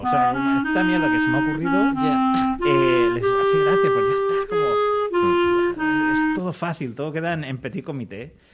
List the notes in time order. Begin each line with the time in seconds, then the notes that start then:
0.02 B3
0.33 C#4
0.63 D#4
1.61 C#4
1.93 C4
2.58 F4
3.19 G4
4.48 G#4
5.10 F4
5.75 D#4